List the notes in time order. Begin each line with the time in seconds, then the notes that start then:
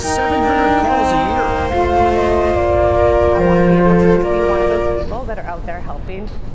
0.00 D#4 A#4 G5
0.43 D4
0.87 C4 C5
1.29 A#3
1.69 A3 F4 F5
2.13 D#5
2.54 A#3 D5
2.95 A#4
3.36 F3 C5
3.83 A4
4.22 A#3 A#4 D5